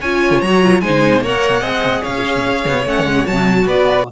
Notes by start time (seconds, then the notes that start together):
0.00 C#4 F4 C#5 G#5
0.41 F#3 F#4 A#5
0.62 F4
0.80 G#3 D#4 C5 G#5
1.20 A#3 A#4 C#5 F#5
1.61 C4 G#4 D#5
2.01 C#4 C#5 F5
2.67 B3
2.85 A3 C#4 F#5
3.04 G#3
3.26 F#3 F#4 A5
3.66 B3 B4 D5